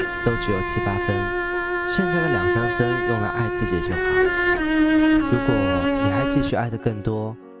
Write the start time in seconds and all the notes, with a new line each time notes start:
0.00 F4
3.92 F#4
4.25 F4
4.56 D#4
5.20 C#4